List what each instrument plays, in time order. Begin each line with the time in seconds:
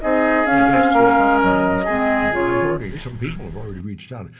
0.00 bassoon C4, clarinet D#4, oboe G#4, flute D#5
0.45 bassoon C#4, clarinet C#4, flute F5
0.72 bassoon C4
0.92 bassoon A#3, oboe A#4
1.18 bassoon G#3
1.42 bassoon F#3, flute D#5
1.84 bassoon G#3, clarinet C4, oboe G#4
2.31 bassoon C#3, clarinet F4, flute C#5